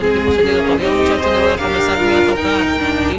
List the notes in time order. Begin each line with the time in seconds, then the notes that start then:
0.00 G#3 C4 G#4
0.41 A#3 C#4
0.78 C4 D#4 G4 D#5
1.18 G#4 C5
1.56 D4 G4 A#4 F5
1.97 F4
2.35 D#4 G5
2.78 D4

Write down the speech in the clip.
el equipo sonido. Todavía los muchachos no iban a comenzar ni a tocar. Y